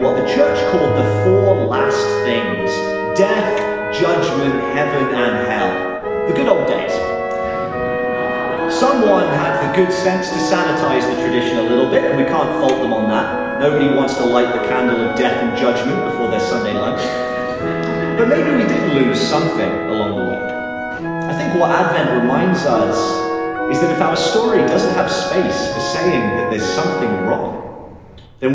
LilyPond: <<
  \new Staff \with { instrumentName = "trumpet" } { \time 4/4 \tempo 4 = 70 gis'2 dis''2 | b'4 cis''4 dis''4 e''4~ | e''4 dis''4 gis''4 a''4~ | a''4 gis''2. |
fis''2.~ fis''8 dis''8~ | dis''8 e''2. fis''8~ | fis''8 gis''2 cis''4 fis''8~ | fis''8 gis''2~ gis''8 fis''4 | }
  \new Staff \with { instrumentName = "horn" } { \time 4/4 dis'2 b'4 ais'4 | gis'4 fis'2 b'4 | cis''4 b'2 cis''4 | b'2. cis''4~ |
cis''8 b'4 cis''8 b'8 ais'4 b'8~ | b'1~ | b'2~ b'8 ais'4 b'8 | cis''8 dis''8 cis''4. b'8 ais'4 | }
  \new Staff \with { instrumentName = "trombone" } { \time 4/4 b2 gis'4 dis'4~ | dis'4 cis'4 b8 cis'8 gis'4 | fis'2 e'2 | fis'4 e'2.~ |
e'8 dis'4 cis'4 fis'4.~ | fis'8 gis'2. dis'8~ | dis'8 e'2 fis'4.~ | fis'2 f'4 cis'4 | }
  \new Staff \with { instrumentName = "tuba" } { \time 4/4 gis4 gis,4 gis4 g4 | gis4 ais4 b8 ais8 gis4 | ais4 b4 e'8 d'8 cis'4 | dis'4 e'4. dis'8 cis'8 b8 |
ais8 b8 gis8 ais4 gis8 fis8 b8~ | b8 e2 e'4 b8~ | b8 e2 e'4 dis'8 | cis'8 b8 cis'4 cis4 fis4 | }
>>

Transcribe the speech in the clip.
what the church called the four last things death, judgment, heaven, and hell. The good old days. Someone had the good sense to sanitize the tradition a little bit, and we can't fault them on that. Nobody wants to light the candle of death and judgment before their Sunday lunch. But maybe we did lose something along the way. I think what Advent reminds us is that if our story doesn't have space for saying that there's something wrong, then